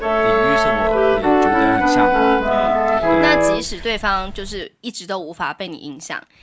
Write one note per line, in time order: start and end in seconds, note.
0.00 1.21 A3
0.00 0.90 A4
0.00 0.90 C#5
0.00 1.22 E5
0.90 1.19 G4
0.90 1.20 B4
1.19 1.50 D4
1.19 1.49 F#4
1.19 1.79 A4
1.19 2.42 F#5
1.50 1.80 C#4
1.50 1.77 E4
1.77 2.11 B3
1.77 2.07 D4
1.77 2.69 B4
2.10 2.39 A3
2.10 2.40 C#4
2.39 2.99 G#3
2.39 3.02 B3
2.39 3.30 E5
2.73 3.01 A4
3.01 3.62 E3
3.01 3.63 E4
3.01 3.61 G#4
3.30 3.60 D5